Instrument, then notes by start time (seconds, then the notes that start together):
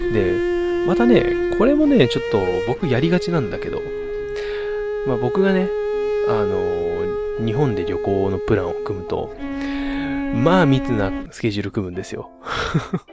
viola
0.00 F4
1.85 A#4
2.80 G#4
9.37 C#4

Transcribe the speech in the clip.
で、またね、これもね、ちょっと僕やりがちなんだけど、まあ僕がね、あの日本で旅行のプランを組むと、まあ密なスケジュール組むんですよ。